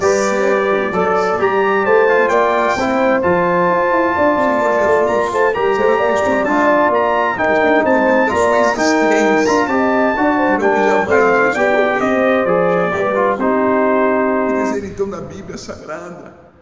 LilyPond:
<<
  \new Staff \with { instrumentName = "trumpet" } { \time 4/4 \tempo 4 = 130 d''2. ais''4 | a''4 g''2 a''4~ | a''2. ais''8 a''8 | ais''2 a''4 ais''4 |
g''4 a''4 ais''4 g''4~ | g''8 ais''8 a''2 g''4 | f''4 g''4 dis''4 d''4~ | d''4 c''2. | }
  \new Staff \with { instrumentName = "horn" } { \time 4/4 b'2 d''2 | c''4 d''4 c''2~ | c''4 d''2~ d''8 c''8 | ais'8 c''8 d''2. |
ais'4 c''4 d''4 ais'4~ | ais'4 dis''4 d''8 c''8 ais'4 | c''4 d''4 c''2 | b'4 g'2. | }
  \new Staff \with { instrumentName = "trombone" } { \time 4/4 g'2 a'4 g'4~ | g'8 f'4. e'4 f'4~ | f'1 | g'2 f'2 |
dis'2 f'4 dis'4~ | dis'8 f'8 g'4 fis'4 d'4 | c'4 g'2 gis'4 | g'8 f'8 dis'2. | }
  \new Staff \with { instrumentName = "tuba" } { \time 4/4 g2 fis4 g4 | a4 ais4 c'4 f4 | f'8 e'8 d'8 c'8 ais8 a8 ais8 a8 | g8 a8 ais8 c'8 d'4 ais4 |
dis'8 d'8 c'4 ais4 dis'4~ | dis'8 d'8 c'4 d'4 g4 | a4 b4 c'4 f4 | g4 c'2. | }
>>